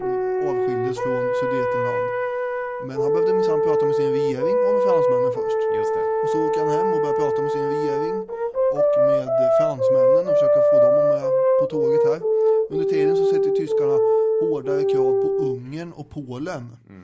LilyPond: \new Staff \with { instrumentName = "horn" } { \time 4/4 \tempo 4 = 123 fis'2 b'2~ | b'2 a'2~ | a'4 b'2 a'4~ | a'1~ |
a'4 ais'8 c''8 d''4 e''4 | c''4 d''2 c''4 | ais'4 a'4 g'2 | a'2 g'2 | }